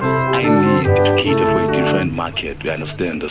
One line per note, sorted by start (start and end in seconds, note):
0.00 0.41 C3
0.00 0.43 E4
0.00 0.22 A4
0.00 0.41 C5
0.26 0.44 G4
0.41 0.82 D3
0.41 0.62 D4
0.41 0.85 F#4
0.41 0.84 A4
0.62 0.83 C4
0.84 1.26 G2
0.84 1.23 B3
0.84 1.25 D4
0.84 1.25 G4
1.23 1.66 C#3
1.23 2.06 A3
1.23 1.66 E4
1.23 1.67 A4
1.66 2.08 D3
1.66 2.10 D4
1.66 2.09 F#4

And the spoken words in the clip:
I need to cater for a different market, you understand?